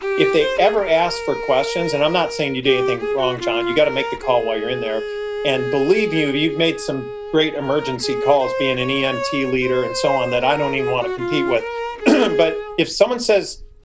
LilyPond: \new Staff \with { instrumentName = "violin" } { \time 4/4 \tempo 4 = 150 g'4 c''8 gis'8 ais'2~ | ais'2~ ais'8 g'4 gis'8 | fis'8 f'4 ais'4 gis'4.~ | gis'1~ |
gis'2. ais'4 | gis'4 c''4 cis''2 | c''2 ais'4 gis'8 fis'8 | f'4 ais'4 gis'2 | }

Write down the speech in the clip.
if they ever ask for questions, and I'm not saying you did anything wrong, John, you got to make the call while you're in there. And believe you, you've made some great emergency calls being an EMT leader and so on that I don't even want to compete with. but if someone says